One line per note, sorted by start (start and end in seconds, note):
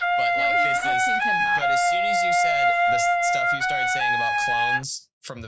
0.00 0.80 F5
0.81 1.20 F#5
1.20 1.60 G#5
1.60 3.60 F5
3.60 3.99 F#5
3.99 4.79 G#5